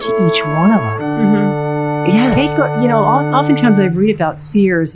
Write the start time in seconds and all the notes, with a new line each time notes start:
0.00 A3 E4 A4 C#5
0.97 D3 D4 F#5